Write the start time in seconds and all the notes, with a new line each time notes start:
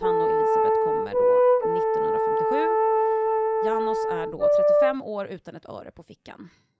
0.01 A4
1.11 B4
1.60 A4
4.39 D5